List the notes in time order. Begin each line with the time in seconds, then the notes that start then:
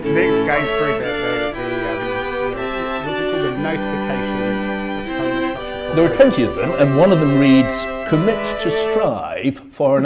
0.00 A2 C#4 E4 A4
0.50 A3 A4 C#5 E5
1.02 D4 D5 F5
1.51 E4 B4 G5
1.57 G4
2.03 B3
2.53 C4 E5 A5
3.04 D4 F#4 D5
3.32 G5
3.55 G3 D4 B4
5.04 C4 E4 C5
5.55 B3 G4 D5
6.56 C4 C5 E5
8.07 G#3 B4 D5
8.57 A3 A4